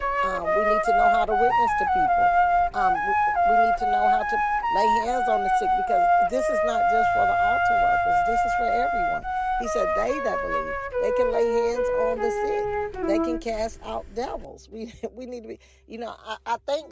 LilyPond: \new Staff \with { instrumentName = "flute" } { \time 4/4 \tempo 4 = 143 cis''4 dis''4 f''4 fis''8 ais''8 | gis''8 fis''8 f''4. fis''8 gis''4 | f''4 fis''4 gis''4 ais''4 | fis''2 f''4 dis''4 |
f''1~ | f''2 fis''4 dis''4 | cis''2 b'4 ais'4 | b'4 gis'4.~ gis'16 fis'16 e'4 | }